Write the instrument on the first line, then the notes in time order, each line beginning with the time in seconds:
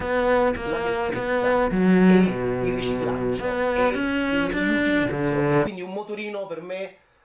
cello
0.00 B3
0.56 A#3
1.14 B3
1.71 F#3
2.26 B2
3.39 B3
3.94 C#4
4.52 D4
5.10 D3